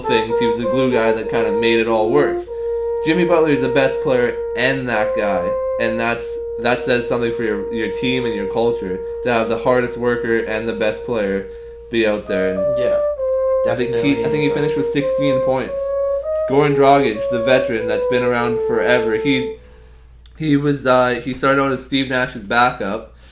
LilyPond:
\new Staff \with { instrumentName = "horn" } { \time 4/4 \tempo 4 = 98 a'8 ais'8 c''8 a'8 ais'4 f'4 | ais'1 | c''2 ais'2~ | ais'1~ |
ais'1 | dis''8 d''4 c''4 ais'4.~ | ais'8 c''4 cis''4 dis''8 gis'4 | cis''4 b'4 a'2 | }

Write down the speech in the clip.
things. He was the glue guy that kind of made it all work. Jimmy Butler is the best player and that guy, and that's that says something for your your team and your culture to have the hardest worker and the best player be out there. And Yeah. I think Definitely. he I think he finished with 16 points. Goran Dragic, the veteran that's been around forever, he he was uh, he started out as Steve Nash's backup,